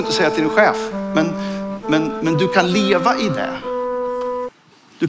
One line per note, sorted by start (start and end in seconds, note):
0.00 0.90 A3
0.90 1.80 G3
1.82 2.23 A3
2.23 2.68 B3
2.68 3.58 C4
3.61 4.49 B3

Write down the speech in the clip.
inte säga till din chef, men, men, men du kan leva i det. Du